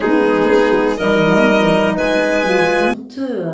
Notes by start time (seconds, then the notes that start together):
0.00 G#3 B3 D#4 G#4
0.96 G3 D#4 A#4 D#5
1.95 G#3 B4 G#5
2.46 F4